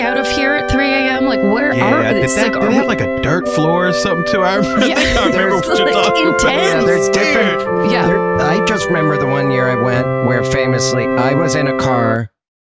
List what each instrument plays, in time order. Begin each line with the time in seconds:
0.00 tuba B3, trombone G4, horn D5, trumpet G5
1.13 tuba C4, horn C5, trumpet E5
3.40 tuba B3, trumpet D5, horn D5
4.53 tuba C4, horn C5, trumpet E5
5.08 tuba B3
5.66 tuba A3, trombone F4, trumpet F5
6.53 trombone G4, trumpet E5
6.80 tuba G3
7.64 tuba F3, trombone A4, trumpet D5
8.77 tuba G3, trombone G4, horn B4
9.90 tuba C3, horn C5, trumpet E5
11.02 tuba C4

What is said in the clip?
out of here at 3 a.m like where Yeah, are did it's that, like did are they we have like a dirt floor or something too? I, remember, I Yeah, think I remember there's, what you're like, talking intense. about. Yeah, there's was different- yeah There, I just remember the one year I went where famously I was in a car.